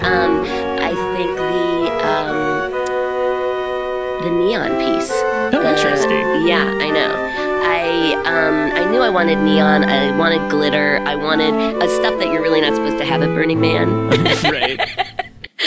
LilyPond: <<
  \new Staff \with { instrumentName = "clarinet" } { \time 4/4 \tempo 4 = 133 fis'4 cis''2 dis''4 | e''4 fis''4 dis''2~ | dis''2~ dis''16 e''4 fis''8.~ | fis''16 g''4 a''4 ais''4 a''8.~ |
a''4~ a''16 g''4 a''4. g''16~ | g''1~ | g''4 fis''8 e''8 d''4 e''8 d''8 | c''4 b'4 a'2 | }
  \new Staff \with { instrumentName = "saxophone" } { \time 4/4 cis'4 fis'4 ais'4 b'4~ | b'4 cis''4 b'2~ | b'2~ b'16 g'4 c''8.~ | c''16 d''4 c''4 ais'4 dis''8.~ |
dis''16 d''4 ais'4 e''4 d''8.~ | d''16 b'2.~ b'8.~ | b'4 a'4 b'2 | a'4 gis'4 e'2 | }
  \new Staff \with { instrumentName = "viola" } { \time 4/4 ais4 cis'4 fis'2 | gis'4 fis'2.~ | fis'2~ fis'16 e'4 a'8.~ | a'16 g'4. fis'8 g'4.~ g'16~ |
g'16 fis'4 g'2 fis'8.~ | fis'16 d'2.~ d'8.~ | d'4 cis'4 fis'4 e'4~ | e'2 c'2 | }
  \new Staff \with { instrumentName = "double bass" } { \time 4/4 fis4 ais4 fis4 b4 | ais8 gis8 ais4 b2~ | b2~ b16 c'4 b8 a16~ | a16 b4 a4 g4 d'8 c'16~ |
c'16 d'8 dis'4 d'8 c'4 d'8.~ | d'16 g2.~ g8.~ | g4 a2 gis4 | a4 e4 a,2 | }
>>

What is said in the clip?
Um, I think the um, the neon piece. Oh, interesting. Yeah, I know. I um I knew I wanted neon. I wanted glitter. I wanted uh, stuff that you're really not supposed to have at Burning Man. right.